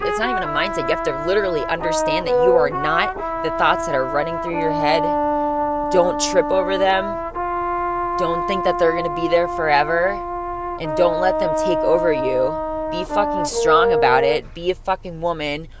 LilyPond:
\new Staff \with { instrumentName = "trombone" } { \time 4/4 \tempo 4 = 133 gis'8 fis'8 e'2. | dis'4 b4 fis'4 e'4~ | e'2 d'2~ | d'2.~ d'16 e'8.~ |
e'16 f'2.~ f'8.~ | f'1 | dis'1~ | dis'4 d'4 ais2 | }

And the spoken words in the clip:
it's not even a mindset. You have to literally understand that you are not the thoughts that are running through your head don't trip over them. Don't think that they're going to be there forever. And don't let them take over you. Be fucking strong about it. Be a fucking woman